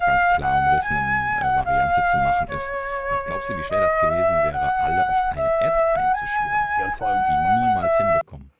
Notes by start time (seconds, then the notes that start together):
0.00 F5
0.41 F#5
0.81 G#5
1.41 F#5
1.64 F5
2.48 C#5
3.69 D#5
4.09 E5
4.51 F#5
5.35 E5
5.96 F#5
6.13 G#5
6.99 F#5
7.81 E5